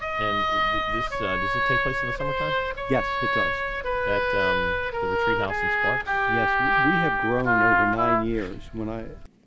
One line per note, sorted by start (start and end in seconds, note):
0.00 1.10 D#5
1.10 2.18 C#5
2.18 2.73 C5
2.76 3.84 C#5
3.84 4.92 B4
4.92 5.47 A#4
5.48 6.03 G#4
6.06 7.43 G4
7.44 7.96 F4
7.96 8.24 E4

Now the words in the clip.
And th- this uh, does it take place in the summertime? Yes, it does. At um, the retreat house in Sparks? Yes, we have grown over nine years. When I